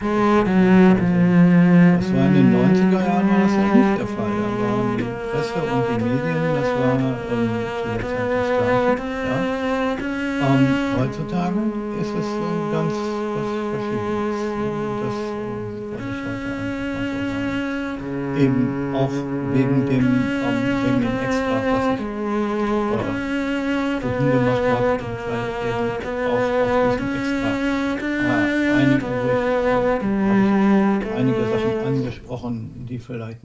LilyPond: \new Staff \with { instrumentName = "cello" } { \time 4/4 \tempo 4 = 60 gis8 fis8 f4 fis4 g4 | gis4 ais4 b4 ais4 | b4 c'4 cis'4 gis4~ | gis1 |
cis'2 cis2 | cis'4 c'4 gis4 cis'4 | b4 ais4 b4 cis'4 | d'4 b4 g4 a4 | }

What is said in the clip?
das sollte man klar sehen. Das war in den 90er Jahren war das noch nicht der Fall. Da waren die Presse und die Medien, das war ähm, zu der Zeit das Gleiche. Ja? Ähm, heutzutage ist es ganz was Verschiedenes. Ne? Und das äh, wollte ich heute einfach mal so sagen. Eben auch wegen dem, ähm, wegen dem Extra, was ich äh, vorhin gemacht habe und weil eben auch auf diesem Extra äh, einige, wo ich, äh, habe ich einige Sachen angesprochen, die vielleicht